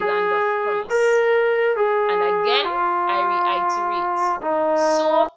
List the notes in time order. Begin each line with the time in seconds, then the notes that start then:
0.00 G#4
0.89 A#4
1.76 G#4
2.64 F4
4.41 D#4